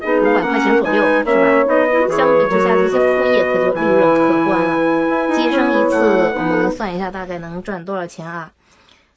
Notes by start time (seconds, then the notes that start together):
0.00 B3 D#4 G#4 D#5
0.24 F5
0.40 A#3 C#4 A#4 F#5
0.83 G#3 D#4 B4 G#5
1.24 A#3 C#4 C#5 E5
1.65 B3 D#4 D#5
1.89 E4 B4
2.01 F#4
2.07 E3 G#4 C#5
2.48 F#3 F#4 A#4
2.90 B2 B4 D#5
3.73 E3 E4 G#5
5.09 E4
5.28 D#4
5.49 C#4 C#5
5.71 B3
5.90 A3 F#5
6.31 B3 D#4 B4
6.51 A4